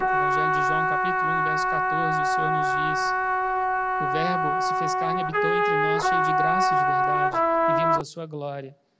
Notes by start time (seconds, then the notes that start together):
0.00 F#4
5.33 G#4
6.02 F#4
7.33 E4